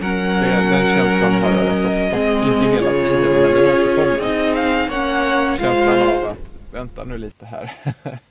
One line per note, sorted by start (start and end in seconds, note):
0.00 2.09 F#3
0.00 2.12 C#4
0.00 2.10 A#4
0.00 1.40 F#5
1.42 2.81 D#5
2.11 2.81 G#3
2.11 2.79 C4
2.11 4.88 G#4
2.79 3.50 C#3
2.79 4.18 F4
2.79 4.20 C#5
3.50 4.18 C#4
4.18 4.88 C4
4.18 4.90 D#4
4.18 4.55 D#5
4.55 4.90 F5
4.88 5.57 A#3
4.88 5.58 C#4
4.88 5.58 C#5
4.88 5.58 F#5
5.58 6.28 G#3
5.58 6.28 F4
5.58 6.31 C5
5.58 6.28 F5